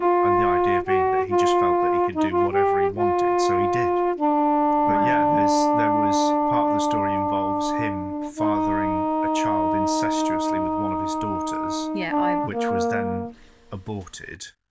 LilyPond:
\new Staff \with { instrumentName = "saxophone" } { \time 4/4 \tempo 4 = 144 f'2 fis'4 f'4~ | f'4 dis'8 f'8 g'4 f'4~ | f'2 d'2~ | d'1~ |
d'1 | dis'1~ | dis'1~ | dis'4 d'4 ais2 | }